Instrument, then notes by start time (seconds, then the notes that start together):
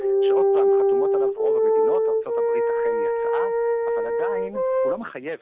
horn
0.00 G4
1.36 A4
2.26 A#4
4.53 C5